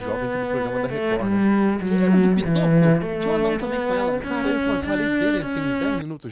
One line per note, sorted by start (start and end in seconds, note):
0.00 0.89 B3
0.89 1.19 A3
1.19 1.79 G3
1.81 2.41 F#3
2.45 3.01 E3
3.01 3.59 A3
3.59 4.19 B3
4.23 4.83 C#4
4.83 5.42 D4
5.42 6.02 C#4